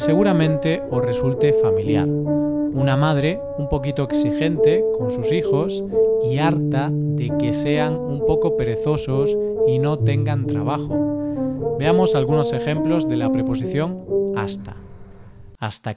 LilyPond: \new Staff \with { instrumentName = "tuba" } { \time 4/4 \tempo 4 = 132 d'4 cis'4 b4 a4 | d4 d'4 cis'2~ | cis'4 d'4 a4 b8 a8 | g4 a4 d2 |
d'4 b4 a2 | gis4 a4 a,4 d4 | d'4 c'8 ais8 a4 ais4 | dis'4 c'4 fis4 g4 | }